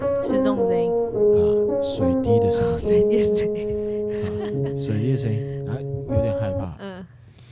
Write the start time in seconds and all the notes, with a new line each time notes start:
0.00 C#4
0.28 C4
0.56 A#3
1.14 G#3
1.67 C#4
1.99 C4
2.25 A#3
2.83 G#3
4.53 C#3
6.08 C#4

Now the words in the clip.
失重声音。啊，水滴的声音， 水滴的声音，啊，水滴的声音，啊，有点害怕，嗯。